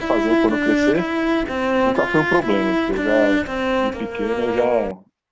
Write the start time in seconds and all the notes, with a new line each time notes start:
0.00 E4
0.49 D4
0.95 E4
1.48 C4
1.95 F4
2.42 E4
2.96 D4
3.46 C4
3.93 A#3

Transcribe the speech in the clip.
fazer quando crescer nunca foi um problema, porque eu já, de pequeno, eu já,